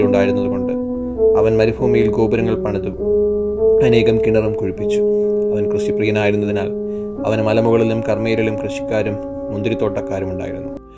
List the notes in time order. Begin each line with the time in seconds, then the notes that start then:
0.00 B3
1.16 A3
1.77 G#3
2.37 F#3
2.99 G#3
3.56 A3
4.77 G#3
7.17 C#4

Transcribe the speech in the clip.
ഉണ്ടായിരുന്നതുകൊണ്ട് അവൻ മരുഭൂമിയിൽ ഗോപുരങ്ങൾ പണിതു അനേകം കിണറും കുഴിപ്പിച്ചു. അവൻ കൃഷിപ്രിയനായിരുന്നതിനാൽ അവന് മലമുകളിലും കർമ്മയിലും കൃഷിക്കാരും മുന്തിരിത്തോട്ടക്കാരും ഉണ്ടായിരുന്നു.